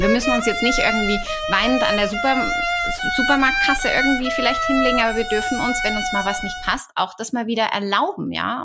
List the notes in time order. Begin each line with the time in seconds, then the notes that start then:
0.00 C#5
0.22 D#5
0.40 F5
1.26 D#5
2.13 F5
2.98 F#5
3.39 G5
3.78 F#5
4.24 E5
5.05 F#5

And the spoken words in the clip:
Wir müssen uns jetzt nicht irgendwie weinend an der Super Supermarktkasse irgendwie vielleicht hinlegen, aber wir dürfen uns, wenn uns mal was nicht passt, auch das mal wieder erlauben, ja,